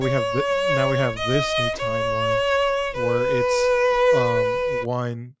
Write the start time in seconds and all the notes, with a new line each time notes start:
0.01 C#5
1.16 D#5
1.78 C#5
2.94 B4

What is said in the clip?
we have the now we have this new timeline where it's um one